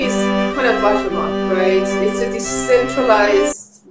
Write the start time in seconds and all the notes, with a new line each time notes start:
0.00 G3 B3 G4 D5
0.52 C4 E5
1.09 G3 B3 D5
2.44 C3 C4 E5
3.00 C4
3.25 D4 D5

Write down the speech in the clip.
is kind of bottom up, right? It's a decentralized